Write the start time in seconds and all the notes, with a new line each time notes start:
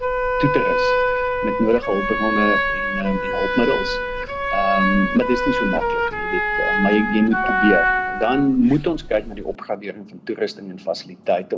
0.00 B4
1.81 C#5
3.03 B4
4.27 C#5
5.19 B4
5.80 A#4
6.11 G#4
7.30 F#4